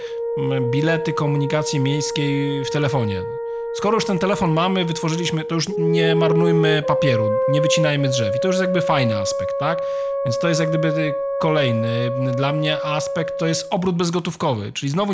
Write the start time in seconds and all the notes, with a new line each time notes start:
0.00 A#4
5.67 G#4
6.81 C5
7.95 C#5